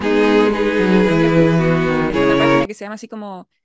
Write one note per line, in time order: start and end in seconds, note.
0.00 0.78 G#3
0.00 0.51 B3
0.00 0.52 D#4
0.00 0.52 G#4
0.52 1.06 D#4
0.52 1.58 G#4
0.52 2.11 B4
0.78 1.05 F#3
1.06 1.87 E3
1.06 1.57 E4
1.57 2.10 B3
1.57 2.11 F#4
1.87 2.12 D#3
2.12 2.65 C#3
2.12 2.65 E4
2.12 2.37 G#4
2.12 2.65 C#5
2.37 2.63 A#4